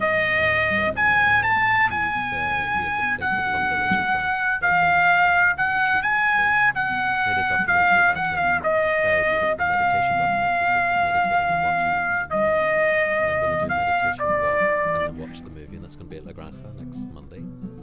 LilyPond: \new Staff \with { instrumentName = "trumpet" } { \time 4/4 \tempo 4 = 127 dis''2 gis''4 a''4 | gis''2~ gis''8. fis''4~ fis''16~ | fis''4.~ fis''16 f''2 fis''16~ | fis''8. gis''4. fis''4.~ fis''16~ |
fis''16 f''4 fis''8 f''8 dis''4.~ dis''16~ | dis''16 f''2.~ f''8.~ | f''2 dis''2~ | dis''4 f''4 d''2 | }